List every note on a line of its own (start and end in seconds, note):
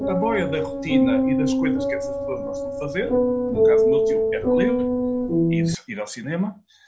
0.00 0.88 C#4
0.89 1.75 C4
1.75 3.07 C#4
3.09 3.53 B3
3.54 4.42 A3
4.44 5.29 B3
5.29 5.73 E3